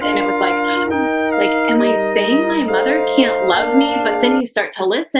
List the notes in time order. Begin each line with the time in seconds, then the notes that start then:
0.00 D4 F4 A#4 F5
0.89 D#4 G5
1.31 F5
1.76 G3 D#5
2.65 A3 C5 F5
3.53 A#3 D4 A#4
4.01 G#4